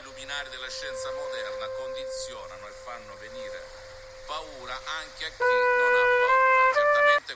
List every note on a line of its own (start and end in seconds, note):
0.00 5.37 C5
5.40 6.27 B4
6.27 6.72 C5
6.74 7.18 D5